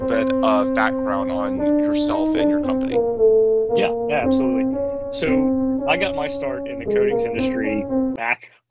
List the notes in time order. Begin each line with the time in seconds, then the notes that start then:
0.00 C4
1.58 D4
2.09 D#4
2.38 D4
2.63 C4
2.91 A#3
3.17 A3
3.69 A#3
4.23 C4
4.72 C#4
5.26 C4
5.78 C#4
6.86 G#3
7.10 A#3
7.38 C4
7.63 C#4
7.89 C4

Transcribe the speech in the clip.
bit of background on yourself and your company. Yeah, yeah, absolutely. So, I got my start in the coatings industry back,